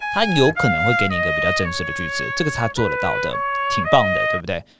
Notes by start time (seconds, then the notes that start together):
0.00 G#5
0.55 F5
1.10 D#5
1.64 C#5
2.76 B4
3.31 C#5
3.84 D#5